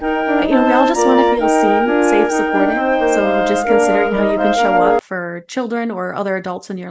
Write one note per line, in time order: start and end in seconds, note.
0.00 0.23 D#4
0.00 0.92 D#4
0.00 0.46 A#4
0.00 0.45 G5
0.26 0.49 D4
0.48 0.95 C4
0.48 0.93 C5
0.48 0.93 A5
0.92 1.39 A#3
0.92 1.37 F4
0.92 1.37 D5
0.92 1.38 A#5
1.37 1.83 D#4
1.37 1.84 D#4
1.37 2.73 A#4
1.37 1.86 G5
1.84 2.30 D4
1.84 2.30 F4
1.84 2.29 G#5
2.29 2.52 D#4
2.29 3.65 D#4
2.29 3.20 G5
2.52 2.75 D4
2.75 2.97 C4
2.75 3.64 C5
2.99 3.21 A#3
3.21 3.67 G#3
3.21 4.12 F5
3.64 3.89 A#3
3.64 4.11 D4
3.64 4.32 A#4
3.89 4.11 G#3
4.11 4.33 G3
4.11 4.59 D#4
4.11 4.36 D#5
4.35 4.56 G#3
4.35 4.56 C5
4.35 4.99 F5
4.56 4.99 A#3
4.56 4.99 D4
4.56 4.78 A#4
4.80 4.99 G#4